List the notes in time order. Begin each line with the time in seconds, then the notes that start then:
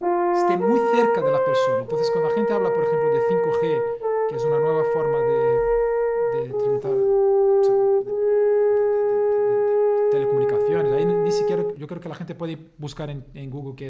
0.01 F4
0.60 A#4
1.20 C5
1.88 A#4
4.01 A4
4.32 A#4
6.49 G#4
6.83 G4
8.05 G#4